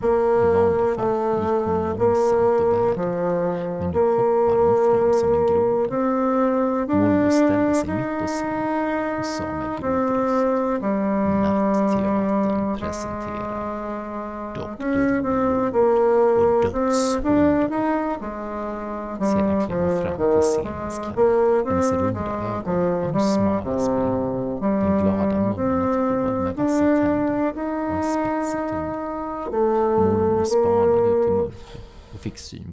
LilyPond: \new Staff \with { instrumentName = "bassoon" } { \time 4/4 \tempo 4 = 61 ais4 a4 ais4 f4 | ais2 c'4 d'4 | dis'2 c'4 g4~ | g4 gis2 cis'8 c'8 |
ais4 c'8 d'8 dis'8 gis4 g8 | f8 dis8 gis8 ais8 c'8 gis8 f8 g8 | c4 g4 c'4 d'4 | dis'2 a4 ais4 | }